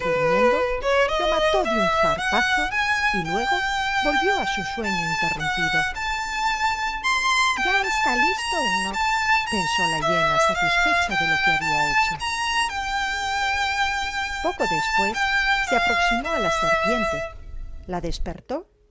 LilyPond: \new Staff \with { instrumentName = "violin" } { \time 4/4 \tempo 4 = 111 b'4. cis''8 dis''4 e''4 | fis''4 gis''4 g''2~ | g''4 a''4 fis''4 a''4~ | a''4 c'''4 g''8 a''4 ais''8~ |
ais''8 a''4 ais''4 e''4 f''8~ | f''8 g''4 a''4 ais''4 g''8~ | g''2. a''4 | g''4 f''4 e''2 | }